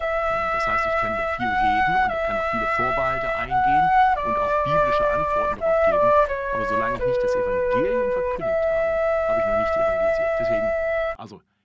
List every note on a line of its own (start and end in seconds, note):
0.00 1.39 E5
1.39 2.08 F#5
2.08 3.48 E5
3.48 4.15 F#5
4.15 5.55 D5
5.60 5.91 E5
5.91 6.26 D5
6.28 6.97 C#5
6.99 8.38 B4
8.39 11.15 E5